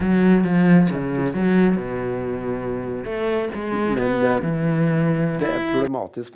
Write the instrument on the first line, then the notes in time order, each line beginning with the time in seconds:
cello
0.00 F#3
0.44 F3
0.90 C#3
1.33 F#3
1.76 B2
3.04 A3
3.54 G#3
3.97 B3
4.42 E3
5.40 E4